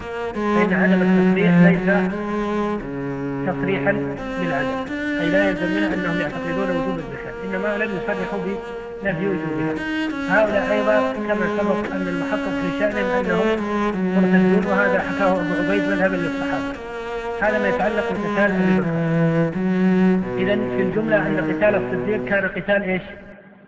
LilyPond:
\new Staff \with { instrumentName = "cello" } { \time 4/4 \tempo 4 = 86 ais8 gis8 fis4 f8 fis8 gis4 | cis2 c'4 d'4 | dis'8 d'8 c'4 ais2~ | ais4 dis4 dis'8 cis'8 c'4 |
gis4 cis'4. b8 a8 gis8 | fis4 b8 cis'8 d'4 cis'4 | ais4 b8 ais8 gis8 fis8 e4 | fis4 b,4 dis4 b,4 | }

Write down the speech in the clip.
فإن عدم التصريح ليس تصريحا بالعدم أي لا يلزم منه أنهم يعتقدون وجوب الزكاة إنما لم يصرحوا بنفي وجوبها. هؤلاء أيضا كما سبق أن المحقق في شأنهم أنهم مرتدون وهذا حكاه أبو عبيد مذهبا للصحابة. هذا ما يتعلق بقتال أبي بكر. إذا في الجملة أن قتال الصديق كان قتال إيش؟